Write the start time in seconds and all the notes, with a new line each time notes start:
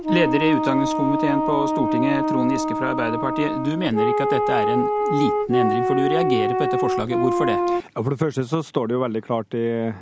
0.00 D#4
3.91 G#4
5.46 F#4
7.05 F4